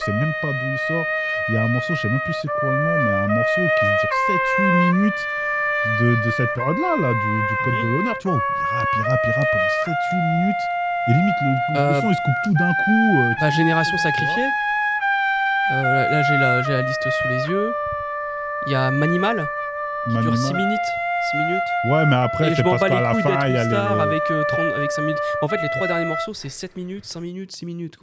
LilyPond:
\new Staff \with { instrumentName = "trumpet" } { \time 4/4 \tempo 4 = 73 dis''2. d''4 | dis''4 c''4 d''2 | c''2 cis''4 dis''4 | f''2.~ f''16 g''8.~ |
g''16 gis''2 g''4 f''8.~ | f''16 dis''4 d''2~ d''8.~ | d''4 f''2 e''4~ | e''4 d''2 e''4 | }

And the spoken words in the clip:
sais même pas d'où il sort. Il y a un morceau, je sais même plus c'est quoi le nom, mais un morceau qui se dure 7-8 minutes de, de cette période-là, là, du, du Code Mhm. de l'honneur, tu vois, où il rappe, il rappe, il rappe pendant 7-8 minutes. Et limite, le, le Euh, son, il se coupe tout d'un coup. euh, tu Bah, Génération vois. sacrifiée. Euh, là, là, j'ai la, j'ai la liste sous les yeux. Il y a Manimal, qui dure Manimal. 6 minutes. 6 minutes. Ouais, mais après, c'est je parce qu'à les la fin, il y a les... avec, euh, 30, avec 5 minutes. En fait, les trois derniers morceaux, c'est 7 minutes, 5 minutes, 6 minutes.